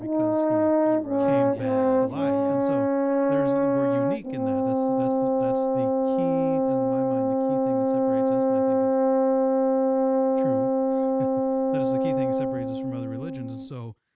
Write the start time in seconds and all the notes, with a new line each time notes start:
0.00 D#4
1.03 C#4
1.57 C4
2.09 C#4
4.23 C4